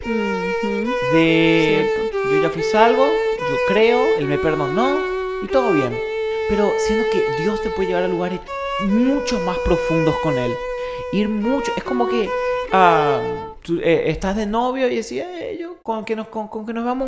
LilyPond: \new Staff \with { instrumentName = "violin" } { \time 4/4 \tempo 4 = 142 ais'2 b'4 a'4~ | a'4 g'4 a'2 | b'4 a'4 fis'2~ | fis'4 g'4 a'2~ |
a'1 | cis''4 b'2.~ | b'2. ais'4 | fis'4 b'4 a'2 | }